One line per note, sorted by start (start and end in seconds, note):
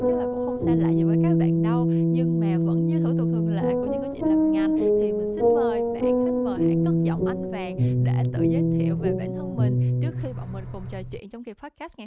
0.00 0.60 B3
0.62 3.60 E3
3.60 3.86 B3
3.86 4.16 C#4
4.21 4.78 D#4
4.78 5.38 G#3
5.39 5.99 A#3
6.00 6.56 B3
6.56 7.16 E3
7.19 7.78 F#3
7.78 8.36 B2
8.36 8.96 E3
9.02 9.57 F#3
9.57 10.17 B2